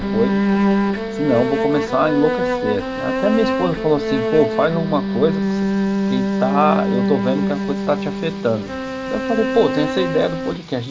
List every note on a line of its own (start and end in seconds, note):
0.00 0.94 G3
0.95 1.87 A3
1.87 2.79 B3
2.79 3.73 C4
3.75 4.69 A3
4.70 8.68 G3
8.68 10.55 C4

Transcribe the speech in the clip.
coisa senão eu vou começar a enlouquecer. Assim. Até minha esposa falou assim, pô, faz alguma coisa que tá, eu tô vendo que a coisa tá te afetando. Daí eu falei, pô, tem essa ideia do podcast.